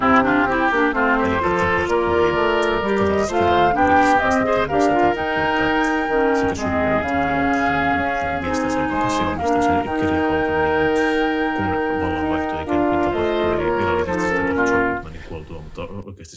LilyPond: <<
  \new Staff \with { instrumentName = "flute" } { \time 4/4 \tempo 4 = 128 g'2 c''2 | d''2~ d''8 dis''8 f''4 | g''4 dis''4 f''4 g''4~ | g''2 dis''4 f''4~ |
f''2 gis''2 | f''4 g''2.~ | g''2. f''4 | dis''4 cis''4 c''8 ais'4. | }
  \new Staff \with { instrumentName = "oboe" } { \time 4/4 e'8 f'8 g'4 f'8 g'8 a'4 | ais'2. c''4 | g'4. c''8 ais'2~ | ais'2 gis'2~ |
gis'2. c''4 | ais'1~ | ais'1 | c''4 ais'4 a'4 f'4 | }
  \new Staff \with { instrumentName = "clarinet" } { \time 4/4 c'8 d'8 e'8 d'8 c'4 f'4~ | f'2 g'4 f'4 | d'4 c'8 gis'8 g'8 f'8 dis'4~ | dis'4 cis'4 c'4 cis'4~ |
cis'2 dis'2 | d'4 dis'2.~ | dis'2. f'4~ | f'2 dis'8 cis'4. | }
  \new Staff \with { instrumentName = "bassoon" } { \time 4/4 c4 c'8 ais8 a4 f4 | ais4 a4 g4 a4 | b4 c'4 d'4 dis'4~ | dis'4 dis4 gis4 cis4~ |
cis4 cis'4 c'4 gis4 | ais4 dis2.~ | dis2 dis'4 d'4 | a4 ais4 f4 ais,4 | }
>>